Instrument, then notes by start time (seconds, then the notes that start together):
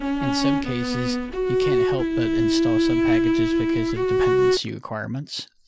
viola
0.00 C#4
0.64 B3
1.33 F#4
1.98 E4
3.96 F#4